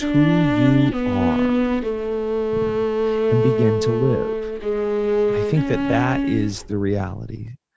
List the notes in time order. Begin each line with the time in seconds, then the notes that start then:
0.00 D4
0.92 B3
1.83 A3
4.62 G#3
5.56 C#4